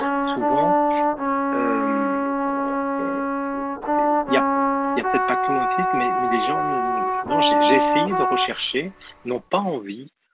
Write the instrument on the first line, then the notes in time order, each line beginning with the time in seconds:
trombone
0.00 C#4
0.39 D4
1.16 C#4
3.86 D4
4.25 C#4
5.03 F#4
7.28 D4
8.09 F#4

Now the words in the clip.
souvent, euh, il y a n'y a peut-être pas que mon autisme, mais, mais les gens, non, j'ai essayé de rechercher, n'ont pas envie